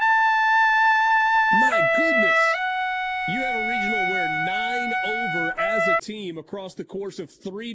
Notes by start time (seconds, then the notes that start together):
0.00 A5
1.71 E5
2.54 F#5
5.57 E5